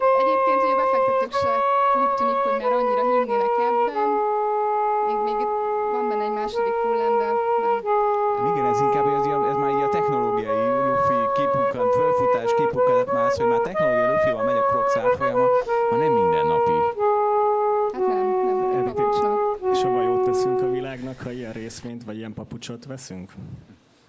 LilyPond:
\new Staff \with { instrumentName = "saxophone" } { \time 4/4 \tempo 4 = 92 c''2 cis''2 | b'4 ais'4 gis'2~ | gis'2 ais'2 | gis'1 |
cis''2 b'4 ais'8 b'8 | cis''8 ais'8 dis''4 cis''4 b'16 cis''16 b'8 | ais'2 gis'4. fis'8~ | fis'4 gis'4 fis'2 | }